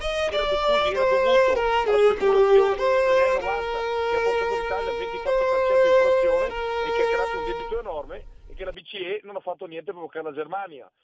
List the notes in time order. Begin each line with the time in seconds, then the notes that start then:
0.00 D#5
0.32 D5
0.94 C5
1.55 A#4
1.86 G#4
2.20 G4
2.78 C5
3.40 A#4
5.25 C5
6.49 A#4